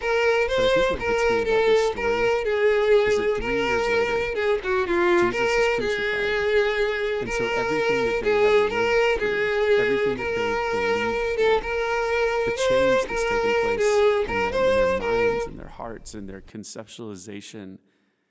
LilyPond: \new Staff \with { instrumentName = "violin" } { \time 4/4 \tempo 4 = 124 ais'4 c''4 ais'4 a'4 | ais'4 gis'2 ais'4~ | ais'4 gis'8 fis'8 f'4 ais'4 | gis'2. ais'4~ |
ais'4 gis'4 ais'4 gis'4~ | gis'4 ais'2~ ais'8 a'8 | ais'2 c''4 ais'4~ | ais'8 gis'4 ais'8 c''4 ais'4 | }